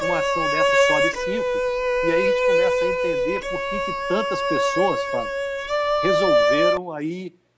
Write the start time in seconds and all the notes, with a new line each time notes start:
0.00 C#5
1.14 B4
3.42 C#5
5.67 D5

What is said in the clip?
uma ação dessa sobe 5%, e aí a gente começa a entender por que, que tantas pessoas, Fábio, resolveram aí